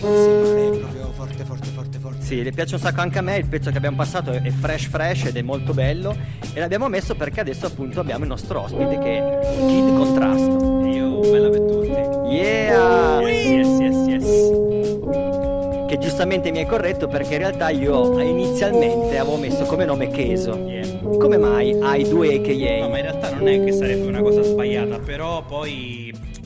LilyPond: \new Staff \with { instrumentName = "tuba" } { \time 4/4 \tempo 4 = 77 gis4 cis2.~ | cis1~ | cis2.~ cis16 cis'8.~ | cis'16 c'2 gis4 cis'8.~ |
cis'16 ais4 c'4 gis4 cis'8.~ | cis'2. b4 | ais4 cis'4 fis4 gis4~ | gis4 cis'4 g4 gis4 | }